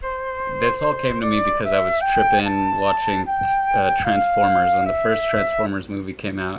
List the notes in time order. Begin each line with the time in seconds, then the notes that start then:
0.02 C5
1.21 D5
1.64 E5
2.00 G5
2.44 A5
3.25 G5
4.04 F5
4.85 E5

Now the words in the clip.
this all came to me because I was tripping watching uh, Transformers when the first Transformers movie came out.